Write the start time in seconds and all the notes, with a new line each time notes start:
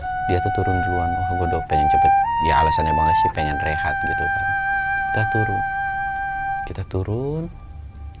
0.00 F#5
1.68 G5
2.23 A#5
2.76 A5
3.35 G5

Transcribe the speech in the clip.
dia tuh turun duluan. Wah gue udah pengen cepet. Ya alasannya Bang Ale sih pengen rehat gitu kan. Kita turun. Kita turun